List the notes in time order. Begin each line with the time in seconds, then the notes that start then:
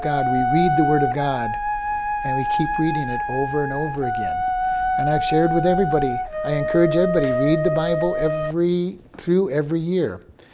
0.00 F#5
1.15 G#5
3.99 F#5
6.25 D#5